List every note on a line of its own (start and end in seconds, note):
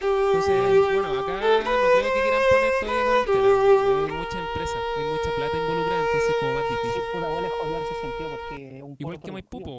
0.01 1.40 G4
1.40 1.61 A4
1.65 2.03 B4
2.03 2.84 C5
2.87 3.26 B4
3.26 4.08 G4
4.09 8.57 A#4